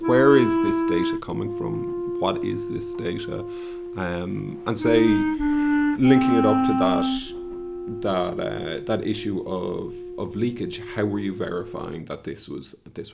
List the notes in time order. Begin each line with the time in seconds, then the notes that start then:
0.00 E4
1.19 F4
4.77 D#4
5.36 D4
6.02 C4
7.22 F4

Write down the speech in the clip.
Where is this data coming from? What is this data? Um, and say linking it up to that that uh, that issue of of leakage, how were you verifying that this was this